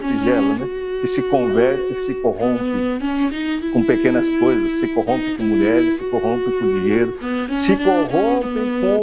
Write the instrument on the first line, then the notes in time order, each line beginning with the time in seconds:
viola
0.00 C#4
0.57 F#4
2.41 B3
3.00 C#4
3.31 D#4
3.60 E4
5.07 D#4
5.40 E4
5.98 F#4
7.21 B3
7.48 C#4
7.77 D4
8.10 C#4
8.41 B3